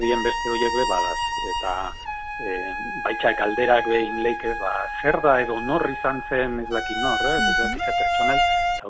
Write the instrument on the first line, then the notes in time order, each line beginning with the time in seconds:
violin
0.00 A#5
2.05 G#5
6.71 F#5
7.78 F5